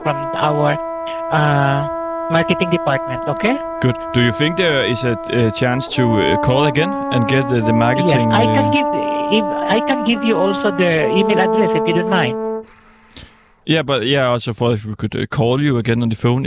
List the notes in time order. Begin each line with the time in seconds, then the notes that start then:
0.00 E4
5.92 D4
6.74 C#4
7.58 D4
10.10 C#4
10.95 A3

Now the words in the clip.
from our uh, marketing department, okay? Good. Do you think there is a, a chance to uh, call again and get the, the marketing? yes, I uh, can give if I can give you also the email address if you don't mind. Yeah, but yeah, also for if we could uh, call you again on the phone